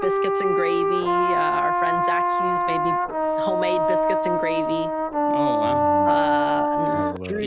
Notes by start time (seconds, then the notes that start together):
0.00 G4
1.04 F4
3.08 D#4
5.11 D4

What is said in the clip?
biscuits and gravy. Uh, our friend Zach Hughes made me homemade biscuits and gravy. Oh wow! Uh, Drew